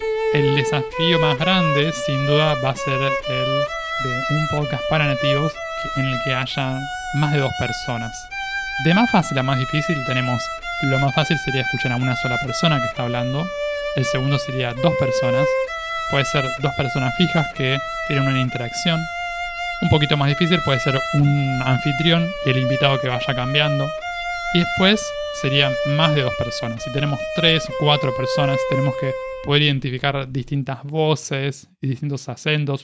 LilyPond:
\new Staff \with { instrumentName = "violin" } { \time 4/4 \tempo 4 = 65 a'4 b'8 cis''8 d''4 cis''8 d''8 | e''4 d''4 e''4 fis''4~ | fis''4 g''4 e''4. f''8 | g''4 f''8 e''8 d''2 |
c''4 e''4 f''4 e''4 | f''2 e''4 f''4 | d''4 dis''4 f''4 d''4~ | d''4 dis''4 c''2 | }